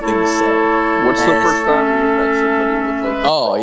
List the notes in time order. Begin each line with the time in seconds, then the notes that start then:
0.00 A3 E4 A4 C#5
1.65 C#4 E5
3.03 G#3 B4